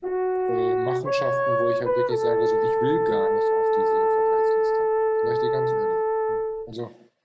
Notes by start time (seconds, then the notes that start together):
0.03 F#4
1.04 C#5
1.84 B4
2.09 A4